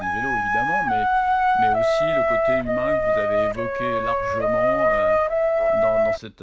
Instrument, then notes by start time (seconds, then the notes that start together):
flute
0.00 G#5
0.88 F#5
1.74 E5
2.65 D#5
3.55 C#5
4.40 D#5
5.29 E5